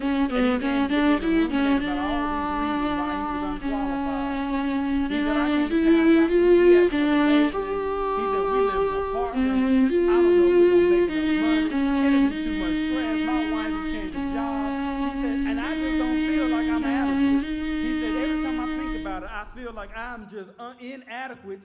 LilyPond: \new Staff \with { instrumentName = "viola" } { \time 4/4 \tempo 4 = 100 cis'8 b8 cis'8 d'8 e'8 cis'8 d'4~ | d'2 cis'2~ | cis'8 d'4 e'4 f'4 d'8~ | d'8 g'2. c'8~ |
c'8 f'2 dis'4 cis'8~ | cis'8 dis'2. cis'8~ | cis'2 dis'2 | cis'4 dis'2. | }